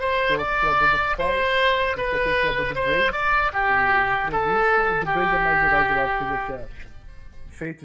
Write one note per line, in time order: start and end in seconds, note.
0.00 0.38 C5
0.38 1.15 D5
1.18 1.96 C5
1.97 2.74 B4
2.75 3.12 C5
3.12 3.51 D5
3.53 4.31 G4
4.32 5.05 A4
5.05 6.61 G4